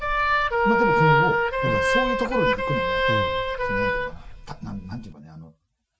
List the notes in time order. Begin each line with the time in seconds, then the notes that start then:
0.00 D5
0.51 A#4
1.51 C5
2.30 B4
2.57 C5
3.58 B4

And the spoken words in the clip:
まあでも今後、やっぱそういうところに行くのが、うん、そのなんていうのかな、たなんていうかね、あの、